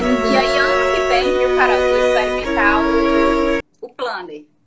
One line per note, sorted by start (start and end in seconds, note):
0.00 1.20 A#3
0.00 2.44 F#4
0.00 1.22 C#5
0.00 1.20 E5
1.22 2.42 B3
1.22 2.42 B4
1.22 2.42 D#5
2.42 3.60 C#4
2.42 3.60 E4
2.42 3.60 A#4
2.42 3.60 C#5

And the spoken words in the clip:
Uhum. E aí, ano que vem, viu, Carol, eu vou experimentar o, o planner.